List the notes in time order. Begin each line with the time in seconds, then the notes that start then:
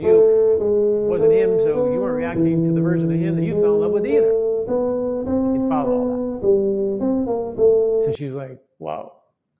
0.03 A3
0.59 G#3
1.18 A3
1.74 B3
2.34 E3
3.50 G#3
4.08 A3
4.67 B3
5.26 C4
5.83 B3
6.42 G3
7.00 C4
7.26 A#3
7.57 A3